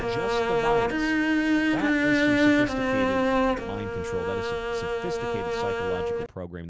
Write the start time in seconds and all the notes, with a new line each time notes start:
0.00 A#3
0.90 D#4
1.80 D4
2.67 C4
3.57 A#3